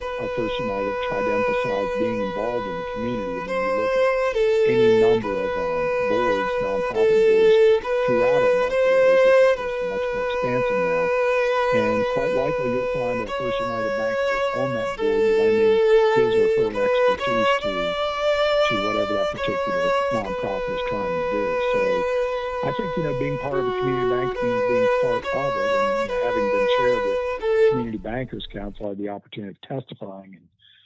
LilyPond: \new Staff \with { instrumentName = "violin" } { \time 4/4 \tempo 4 = 69 b'1 | c''4 a'4 b'2 | a'4 b'4 c''4 b'4~ | b'2.~ b'16 cis''8.~ |
cis''4~ cis''16 a'2 b'8 cis''16~ | cis''16 d''2 cis''4 b'8.~ | b'2. fis'4 | b'4 cis''4 b'4. a'8 | }